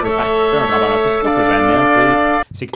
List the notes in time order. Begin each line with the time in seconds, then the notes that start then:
0.00 A3 A4 C#5 E5
1.20 D4 D5 F5